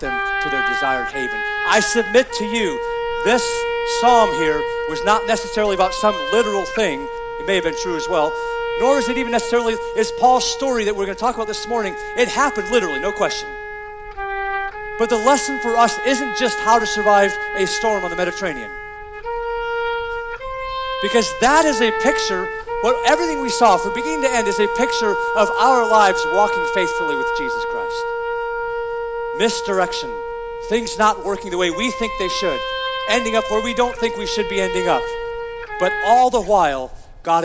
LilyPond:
\new Staff \with { instrumentName = "oboe" } { \time 4/4 \tempo 4 = 53 g'4 gis'4 ais'2~ | ais'4 c''4 ais'2~ | ais'2 gis'2~ | gis'8 g'8 gis'2.~ |
gis'4 ais'4 c''4 a'4 | ais'1~ | ais'1 | c''2 ais'4. gis'8 | }